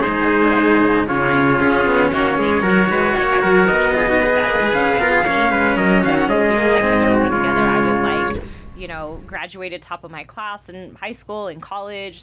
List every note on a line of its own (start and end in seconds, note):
0.00 1.09 G#3
0.00 1.07 D#4
0.00 1.04 G#4
0.00 1.06 C5
1.07 1.60 C#3
1.07 2.62 C#4
1.07 2.11 F4
1.07 1.59 C#5
1.59 1.85 C#4
1.59 2.12 G#4
1.85 2.11 B3
2.11 2.38 A#3
2.11 2.37 F#4
2.11 3.66 C#5
2.37 2.62 G#3
2.37 2.62 G#4
2.62 2.88 F#3
2.62 3.92 F#4
2.62 2.88 A#4
2.89 3.15 G#3
2.89 3.16 B4
3.17 3.43 A#3
3.17 3.41 C#5
3.41 3.69 F#3
3.41 3.93 A#4
3.66 4.46 B3
3.66 4.71 D#5
3.93 4.06 F4
3.93 4.08 G#4
4.08 4.21 D#4
4.08 4.21 F#4
4.22 4.99 G#4
4.22 4.99 B4
4.46 4.59 A#3
4.59 4.72 G#3
4.73 4.97 C#4
4.73 5.77 F5
4.97 5.23 B3
4.97 5.25 F4
4.97 5.10 A#4
5.10 5.23 G#4
5.24 5.51 A#3
5.24 6.54 C#4
5.24 5.51 C#5
5.51 5.77 G#3
5.51 5.76 B4
5.76 6.03 F#3
5.76 6.00 A#4
5.76 6.03 D#5
6.00 6.28 D#3
6.00 6.27 F#4
6.00 6.17 F5
6.18 6.29 F#5
6.28 6.80 G#3
6.28 7.07 G#4
6.28 7.20 D#5
6.54 6.80 A#3
6.80 7.31 G#2
6.80 7.30 C4
7.09 7.31 F#4
7.21 8.39 C#5
7.30 8.35 C#3
7.30 8.34 G#3
7.30 8.35 F4